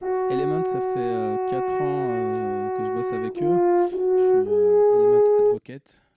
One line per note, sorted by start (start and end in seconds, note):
0.01 3.34 F#4
3.35 3.90 F4
3.91 4.45 F#4
4.45 5.56 G#4